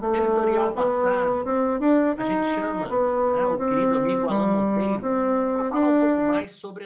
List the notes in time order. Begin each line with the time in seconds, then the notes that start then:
0.00 A3
0.75 B3
1.44 C4
1.80 D4
2.17 D#4
2.89 B3
3.58 C4
4.28 G3
5.01 C4
5.72 D4